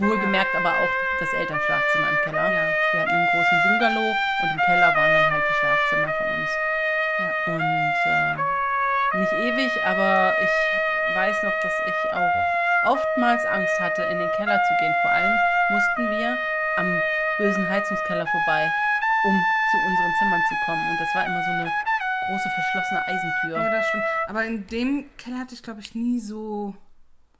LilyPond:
\new Staff \with { instrumentName = "trumpet" } { \time 4/4 \tempo 4 = 79 c''2 d''4 dis''4 | f''4 g''4 f''8 dis''8 d''4 | dis''2 f''4 cis''4 | dis''1 |
f''4 dis''2 f''4~ | f''4 dis''2. | gis''4 a''2 gis''4 | fis''8 gis''16 a''16 fis''2 e''4 | }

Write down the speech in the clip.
Wohlgemerkt aber auch das Elternschlafzimmer im Keller. Ja. Wir hatten einen großen Bungalow und im Keller waren dann halt die Schlafzimmer von uns. Ja. Und äh, nicht ewig, aber ich weiß noch, dass ich auch oftmals Angst hatte, in den Keller zu gehen. Vor allem mussten wir am bösen Heizungskeller vorbei, um zu unseren Zimmern zu kommen. Und das war immer so eine große verschlossene Eisentür. Ja, das stimmt. Aber in dem Keller hatte ich, glaube ich, nie so